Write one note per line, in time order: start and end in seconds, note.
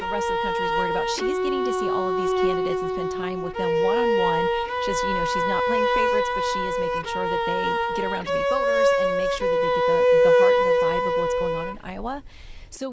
0.00 1.18 A#4
1.18 3.53 F#4
3.53 4.68 A#4
4.68 7.03 B4
7.04 8.21 A#4
8.25 9.40 C#5
9.40 11.75 B4